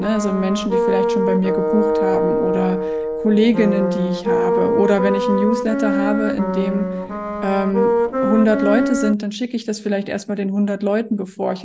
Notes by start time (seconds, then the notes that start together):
0.00 G#3
0.69 A#3
1.42 D#3
3.53 F3
4.24 A#3
4.94 B3
5.65 C#4
6.37 F#3
7.07 G#3
7.73 A#3
8.11 C4
8.48 C#4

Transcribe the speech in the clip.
Ne? Also Menschen, die vielleicht schon bei mir gebucht haben oder Kolleginnen, die ich habe oder wenn ich ein Newsletter habe, in dem ähm, 100 Leute sind, dann schicke ich das vielleicht erstmal den 100 Leuten, bevor ich